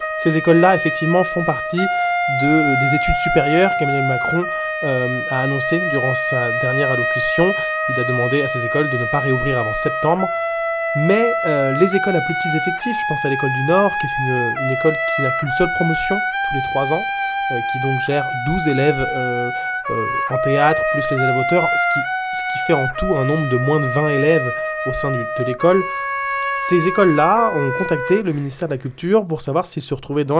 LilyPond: \new Staff \with { instrumentName = "trumpet" } { \time 4/4 \tempo 4 = 68 dis''2 f''2~ | f''4 dis''2.~ | dis''2.~ dis''8 e''8~ | e''4. fis''4 gis''4.~ |
gis''8 e''4 fis''4 g''4.~ | g''8 fis''2 cis''8 dis''4 | f''4 fis''4 dis''2~ | dis''4 cis''2 b'4 | }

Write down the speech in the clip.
ces écoles-là, effectivement, font partie de, euh, des études supérieures qu'Emmanuel Macron a annoncé durant sa dernière allocution. Il a demandé à ces écoles de ne pas réouvrir avant septembre. Mais les écoles à plus petits effectifs, je pense à l'école du Nord, qui est une école qui n'a qu'une seule promotion tous les trois ans, qui donc gère 12 élèves en théâtre, plus les élèves auteurs, ce qui, ce qui fait en tout un nombre de moins de 20 élèves au sein de l'école. Ces écoles-là ont contacté le ministère de la Culture pour savoir s'ils se retrouvaient dans